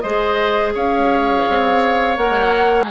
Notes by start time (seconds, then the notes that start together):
0.00 G#3 G#4 C5 D#5
0.74 C#4 C#5 F5
1.49 C4
2.16 A#3 A#4 F#5